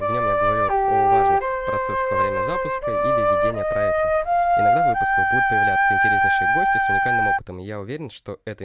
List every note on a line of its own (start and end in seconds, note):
0.00 0.69 D5
0.69 1.39 G4
1.40 2.81 C5
2.81 3.52 D5
3.53 4.23 D#5
4.24 4.93 F5
4.93 7.39 G5